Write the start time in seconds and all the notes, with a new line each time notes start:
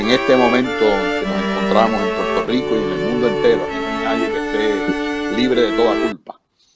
0.00 E4 G4 C#5 G5
0.62 D4 A4 D5 F5
1.23 G3 A#4 E5
1.82 A4 C#5
1.89 A3
2.16 G4
2.46 D3 F#4 A4 D5
3.67 A3 C#4 E5
4.29 D4 F#5
5.52 A3 E4 E5
5.81 G4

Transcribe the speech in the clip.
en este momento que nos encontramos en Puerto Rico y en el mundo entero, aquí no hay nadie que esté libre de toda culpa.